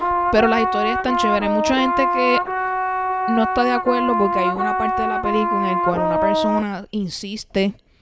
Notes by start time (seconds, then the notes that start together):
0.00 F4
0.36 F#4
1.06 F4
1.40 D#4
1.75 F4
2.46 F#4
3.85 F4
4.57 F#4
5.24 F4
5.95 D#4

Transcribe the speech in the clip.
Pero las historias están chéveres. Hay mucha gente que no está de acuerdo porque hay una parte de la película en la cual una persona insiste